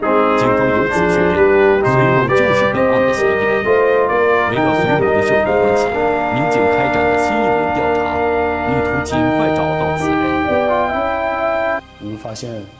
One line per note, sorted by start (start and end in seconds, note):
0.00 0.92 G#3
0.00 0.89 C4
0.00 0.89 D#4
0.00 0.46 G#4
0.46 1.36 C5
0.89 1.34 F3
0.89 1.80 D4
0.89 1.37 G#4
1.34 1.80 G3
1.34 2.27 G4
1.34 1.82 B4
1.80 2.28 C3
1.80 2.26 D#4
1.80 2.28 C5
2.27 2.72 G3
2.27 3.64 G4
2.27 2.72 B4
2.27 2.73 D5
2.72 3.17 C4
2.72 3.17 C5
2.72 4.08 D#5
3.17 3.62 G3
3.17 3.63 A#4
3.64 4.09 A3
3.64 4.53 F4
3.64 4.09 C5
4.08 4.54 A#3
4.08 5.45 A#4
4.08 4.53 D5
4.53 4.76 D#3
4.53 4.87 D#4
4.53 5.01 G5
4.77 4.97 F3
4.87 4.98 D4
4.97 5.43 G3
4.97 5.90 D#4
4.97 5.45 D#5
5.45 5.92 G#3
5.45 5.91 C5
5.45 9.09 F5
5.91 9.10 A#3
5.91 9.08 D4
5.91 10.20 A#4
9.08 9.99 D#3
9.08 9.99 D#4
9.08 11.79 G5
9.99 10.44 D#4
9.99 10.68 G4
10.20 10.43 C5
10.45 10.94 B3
10.45 10.88 D5
10.68 10.91 F4
10.88 11.79 C#4
10.88 11.79 E4
10.88 11.79 E5